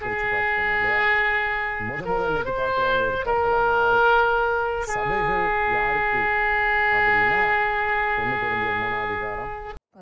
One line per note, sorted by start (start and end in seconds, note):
0.00 2.03 G#4
2.04 2.44 A#4
2.44 3.25 C5
3.25 4.87 A#4
4.87 9.73 G#4